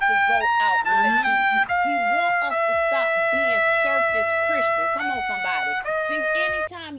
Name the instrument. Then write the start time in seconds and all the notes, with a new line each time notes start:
trumpet
0.00 G5
0.41 A#5
0.84 A5
1.23 G5
1.68 F5
2.50 E5
4.99 F#5
5.84 D#5